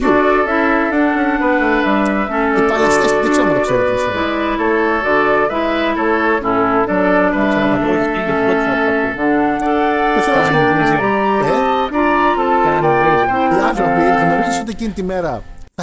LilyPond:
<<
  \new Staff \with { instrumentName = "flute" } { \time 4/4 \tempo 4 = 131 d''4 e''4 fis''2 | e''4. d''2~ d''8~ | d''2 cis''4 d''4 | e''4 cis''4 a'4 d''4 |
e''1 | fis''2. g''4 | ais''4 a''4 ais''4 a''4 | g''2 f''2 | }
  \new Staff \with { instrumentName = "oboe" } { \time 4/4 a'2. b'4~ | b'4 a'2. | b'2 a'2 | b'4 a'4 e'4 a'4 |
b'4 a'2.~ | a'4 d''2.~ | d''4 dis''4 d''4 a'4 | d''4 c''8 ais'8 a'2 | }
  \new Staff \with { instrumentName = "clarinet" } { \time 4/4 fis'4 e'4 d'2~ | d'4 cis'4 fis'2~ | fis'4 e'2 fis'4 | e'2 cis'4 d'4~ |
d'2 cis'2 | d'4 a'2 d'4 | g'2 f'2~ | f'4 e'4 c'2 | }
  \new Staff \with { instrumentName = "bassoon" } { \time 4/4 d'4 cis'4 d'8 cis'8 b8 a8 | g4 a4 d4 d'4 | b4 gis4 a4 d4 | gis4 a4 a,4 fis4 |
g4 a2. | d4 d'4. c'8 ais8 a8 | g4 c'4 d'4 c'4 | ais4 c'4 f2 | }
>>